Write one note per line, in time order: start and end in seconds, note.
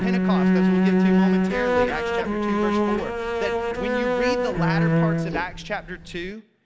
0.00 1.50 F#3
1.50 1.88 B3
1.91 2.25 A#3
2.25 2.99 G#3
2.99 3.75 A#3
3.75 4.51 B3
4.56 5.32 E3